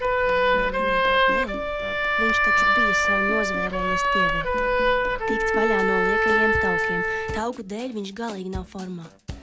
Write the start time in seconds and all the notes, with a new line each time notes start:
0.00 B4
0.72 C5
1.47 D5
3.71 C#5
4.44 B4
5.19 A4